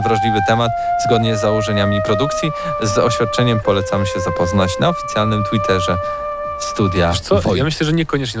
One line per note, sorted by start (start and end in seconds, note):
0.00 0.60 G5
0.63 1.23 F5
1.23 2.42 D#5
2.42 3.62 D5
3.64 4.82 C5
4.82 7.22 D5